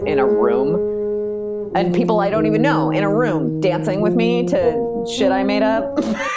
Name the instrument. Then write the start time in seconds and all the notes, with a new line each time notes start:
tuba
0.00 G#3
1.72 F3
2.31 D#3
3.97 F3
4.61 A#3
5.17 C4
5.73 C#4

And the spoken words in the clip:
in a room and people I don't even know in a room dancing with me to shit I made up.